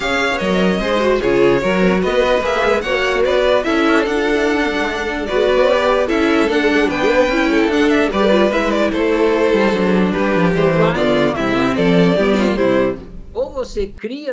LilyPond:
<<
  \new Staff \with { instrumentName = "violin" } { \time 4/4 \tempo 4 = 148 f''4 dis''2 cis''4~ | cis''4 dis''4 e''4 fis''4 | d''4 e''4 fis''2~ | fis''4 d''2 e''4 |
fis''4 g''2 fis''8 e''8 | d''4 e''8 d''8 c''2~ | c''4 b'4 c''4 d''4 | e''4 d''2 c''4 | }
  \new Staff \with { instrumentName = "violin" } { \time 4/4 cis''2 c''4 gis'4 | ais'4 b'2 cis''4 | b'4 a'2.~ | a'4 b'2 a'4~ |
a'4 b'4. a'4. | b'2 a'2~ | a'4 g'2 f'4 | e'4 a'4 g'8 f'8 e'4 | }
  \new Staff \with { instrumentName = "viola" } { \time 4/4 gis'4 ais'4 gis'8 fis'8 f'4 | fis'2 gis'4 fis'4~ | fis'4 e'4 d'2~ | d'4 fis'4 g'4 e'4 |
d'2 e'4 d'4 | g'8 f'8 e'2. | d'2 g8 a8 b4 | c'2 b4 g4 | }
  \new Staff \with { instrumentName = "cello" } { \time 4/4 cis'4 fis4 gis4 cis4 | fis4 b4 ais8 gis8 ais4 | b4 cis'4 d'2~ | d'4 b2 cis'4 |
d'4 b4 cis'4 d'4 | g4 gis4 a4. g8 | fis4 g8 f8 e4 d4 | c4 f4 g4 c4 | }
>>